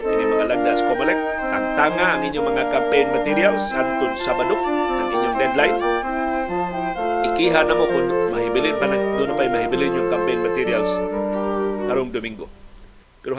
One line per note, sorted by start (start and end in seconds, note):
0.00 0.48 C4
0.00 0.50 D#4
0.00 0.46 A4
0.00 0.50 D#5
0.49 0.97 D4
0.49 0.96 F4
0.49 1.38 A#4
0.49 0.93 F5
0.93 2.34 D#4
0.93 1.40 D#4
0.93 1.86 G5
1.38 1.87 C4
1.38 2.30 C5
1.87 2.34 F3
1.87 2.33 G#5
2.34 3.24 A#3
2.34 3.70 D4
2.34 3.71 A#4
2.34 3.27 F5
3.24 3.69 G3
3.24 4.17 G5
3.69 4.15 C4
3.69 4.16 E4
3.69 4.63 C5
4.16 5.31 F4
4.16 4.40 F4
4.16 5.10 A5
4.40 4.63 E4
4.63 4.87 D4
4.63 5.33 D5
4.87 5.10 C4
5.10 5.33 A#3
5.10 5.56 G5
5.31 5.55 C4
5.31 5.54 E4
5.31 5.79 C5
5.55 5.78 A3
5.55 6.03 F4
5.55 5.79 F5
5.79 6.01 A#3
5.79 6.02 D5
5.79 6.48 G5
6.01 6.48 C4
6.01 6.46 E4
6.01 7.64 C5
6.46 6.94 F3
6.46 6.69 F4
6.46 6.71 A5
6.72 6.95 E4
6.72 6.94 G5
6.94 7.40 A3
6.94 8.76 F4
6.94 7.40 F5
7.40 7.87 A#3
7.40 7.88 D5
7.67 8.10 A#4
7.88 8.33 F3
7.88 8.34 C5
8.10 8.33 A4
8.33 8.55 A#3
8.33 9.69 A#4
8.33 9.02 D5
8.55 8.78 A3
8.76 9.25 G3
8.76 9.23 G4
9.02 9.25 D#5
9.25 9.48 D3
9.25 10.63 F4
9.25 9.71 F5
9.51 9.72 D#3
9.69 10.64 F3
9.69 11.31 A4
9.69 10.63 C5
10.63 11.10 F#3
10.63 12.01 D4
10.63 11.09 D5
11.10 12.02 G3
11.10 12.02 A#4
11.33 11.79 G4
11.79 12.02 F#4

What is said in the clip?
kini mga lagda sa Comelec. Tangtanga ang inyong mga campaign materials hantod Sabado ng inyong deadline. Ikiha na mo kung mahibilin pa doon na pa mahibilin yung campaign materials karong Domingo. Pero